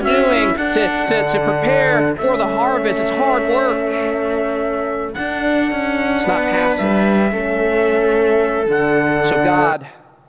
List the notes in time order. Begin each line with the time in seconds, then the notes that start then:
0.00 C#4 F#4 A4 E5
0.31 E4
0.56 D4 F#5
1.08 D3
2.16 A3 C#4 E5
5.14 D4 F#5
5.71 C#4
6.23 B3 B4
6.77 G3 E5
7.31 A3 C#4 A4
8.66 D3 D4 F#5